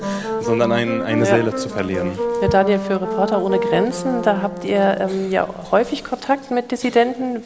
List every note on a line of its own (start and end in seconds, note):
0.00 0.22 G3
0.22 0.42 A3
0.42 0.59 A#3
0.59 0.81 G3
0.85 1.07 C4
1.08 1.28 D4
1.28 1.49 D#4
1.50 1.68 C4
1.68 1.89 G#3
1.91 2.12 F3
2.16 2.57 A#3
2.57 3.01 G3
3.01 3.44 A3
3.47 3.87 A#3
3.87 5.16 F3